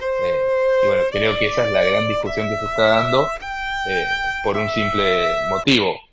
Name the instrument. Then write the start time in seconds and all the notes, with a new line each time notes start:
violin
0.00 C5
1.12 D5
2.25 E5
3.41 G5
4.53 E5